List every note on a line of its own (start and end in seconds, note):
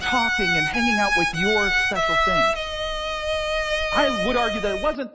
0.00 0.73 F#5
0.73 1.33 G#5
1.33 1.93 F#5
1.95 2.55 E5
2.55 4.95 D#5